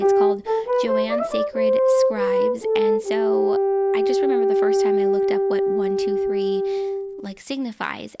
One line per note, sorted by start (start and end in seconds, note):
0.00 0.41 G4
0.45 0.65 A4
0.65 0.86 B4
0.86 1.08 C5
1.09 1.19 D5
1.19 1.30 E5
1.30 1.52 D5
1.53 2.15 C5
2.15 2.58 B4
2.61 3.04 A4
3.04 7.39 G4